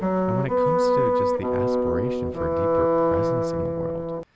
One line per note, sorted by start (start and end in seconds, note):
0.00 0.47 F#3
0.47 1.40 B3
1.40 2.33 B2
2.33 4.21 E3